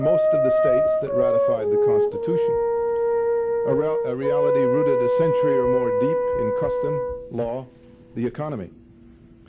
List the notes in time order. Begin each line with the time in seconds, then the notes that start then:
0.00 D#5
1.05 C#5
1.58 G#4
2.11 A#4
4.21 B4